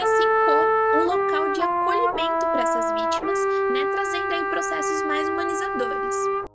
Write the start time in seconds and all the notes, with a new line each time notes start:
0.00 A4
1.10 G4
1.60 F4
2.14 E4
3.22 G4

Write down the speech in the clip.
assim como um local de acolhimento para essas vítimas, né, trazendo aí processos mais humanizadores.